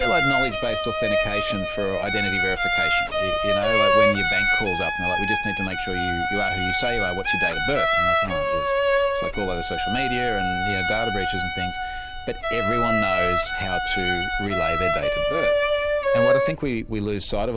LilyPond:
\new Staff \with { instrumentName = "violin" } { \time 4/4 \tempo 4 = 116 f''4 dis''2. | fis''4 f''4 dis''4 cis''4 | fis''4 gis''2 fis''4~ | fis''2 gis''8 fis''8 e''4 |
cis''2 fis''2~ | fis''1 | e''2 fis''2 | e''4 d''2 cis''4 | }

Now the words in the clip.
bit like knowledge-based authentication for identity verification. You, you, know, like when your bank calls up and they're like, "We just need to make sure you you are who you say you are. What's your date of birth?" And you're like, "Oh, just it's like all over social media and you know data breaches and things." But everyone knows how to relay their date of birth. And what I think we we lose sight of